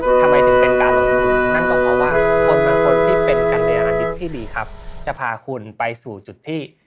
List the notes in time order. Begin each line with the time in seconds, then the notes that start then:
0.00 B3 F#4 B4 D#5
1.07 B2
2.09 E3 G#4 E5